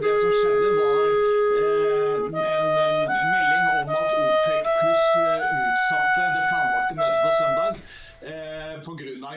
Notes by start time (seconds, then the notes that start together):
0.00 G#4
2.32 D#5
3.07 F#5
3.86 D#5
4.63 E5
5.38 F#5
6.97 E5